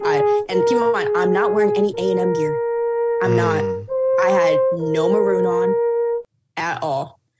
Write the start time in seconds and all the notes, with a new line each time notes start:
0.00 G#4
0.50 A#4
0.94 G#4
1.93 A#4
3.87 C5
4.79 A#4